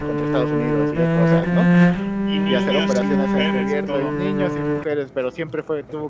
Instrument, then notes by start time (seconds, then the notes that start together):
cello
0.00 D3
0.95 E3
1.45 F3
1.94 G3
3.86 D3